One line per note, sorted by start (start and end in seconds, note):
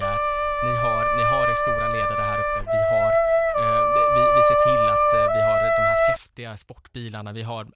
0.00 2.62 D5
2.66 3.53 E5
3.53 5.27 D5
5.27 6.15 E5